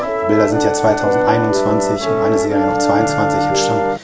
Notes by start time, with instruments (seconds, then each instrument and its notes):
0.00 tuba C#4, trombone E4, horn A4, flute E5
0.48 tuba D4, trombone D4, flute F#5
1.01 tuba B3, horn B4
1.49 tuba G3, flute E5
1.99 tuba A3, trombone C#4, horn A4
2.49 tuba D4, trombone D4, flute F5
2.99 tuba D3
3.49 tuba G3, horn A#4